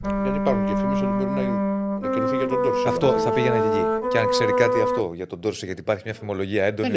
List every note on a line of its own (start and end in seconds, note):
0.03 2.01 G3
2.01 2.48 C4
2.48 2.98 B3
3.00 4.00 A3
4.00 5.00 B3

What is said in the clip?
Γιατί υπάρχουν και φήμες ότι μπορεί να, να κινηθεί για τον Τόρση. Αυτό θα πήγαινα και εκεί. Και αν ξέρει κάτι αυτό για τον Τόρση, γιατί υπάρχει μια φημολογία έντονη.